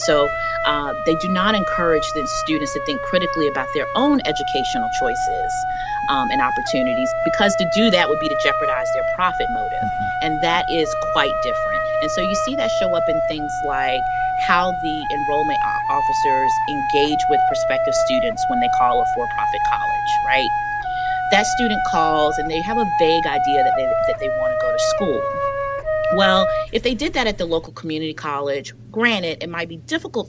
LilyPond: \new Staff \with { instrumentName = "flute" } { \time 4/4 \tempo 4 = 72 e''4 dis''2 cis''4~ | cis''4 fis''2 gis''4 | e''4. dis''4 e''8 fis''4~ | fis''4 dis''2 e''4 |
fis''2 gis''4 a''4 | gis''8 fis''8 e''4 fis''4 gis''4~ | gis''4 fis''2 gis''4 | fis''8 e''8 dis''4 cis''4 dis''4 | }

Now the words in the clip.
So uh, they do not encourage the students to think critically about their own educational choices um, and opportunities because to do that would be to jeopardize their profit motive. Mm-hmm. And that is quite different. And so you see that show up in things like how the enrollment officers engage with prospective students when they call a for profit college, right? That student calls and they have a vague idea that they, that they want to go to school well, if they did that at the local community college, granted, it might be difficult